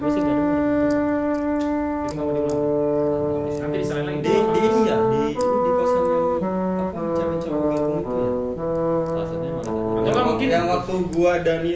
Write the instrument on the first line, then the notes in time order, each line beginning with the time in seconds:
bassoon
0.00 D4
2.14 D3
4.23 A3
5.34 B3
6.40 F#3
6.94 E3
7.48 D3
8.02 B2
8.55 E3
9.62 A2